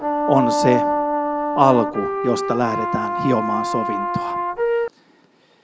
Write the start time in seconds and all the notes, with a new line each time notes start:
0.00 D4
1.93 G4
2.61 F4
4.57 A#4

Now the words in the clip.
on se alku, josta lähdetään hiomaan sovintoa.